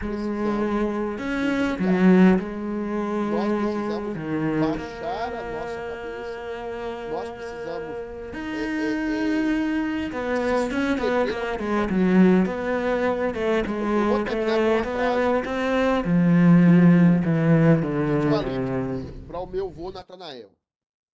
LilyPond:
\new Staff \with { instrumentName = "cello" } { \time 4/4 \tempo 4 = 101 gis2 cis'4 fis4 | gis2. dis4 | ais1~ | ais2 dis'2~ |
dis'4 b4 cis'8 b8 ais8 gis8 | fis4 b4. a8 gis4 | a4 b4 c'4 f4~ | f4 e4 d4 c4 | }